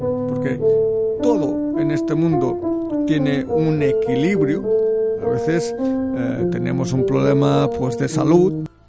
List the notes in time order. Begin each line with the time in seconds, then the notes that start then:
0.00 B3
0.60 A3
1.19 D4
1.73 E4
2.32 F4
2.62 E4
2.89 D4
3.17 C4
3.48 A#3
3.77 A3
4.05 A#3
4.33 G3
4.62 A3
5.21 A#3
5.77 C4
6.38 F3
6.96 G3
7.23 A3
7.51 A#3
8.09 D#3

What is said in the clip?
porque todo en este mundo tiene un equilibrio, a veces eh, tenemos un problema pues de salud,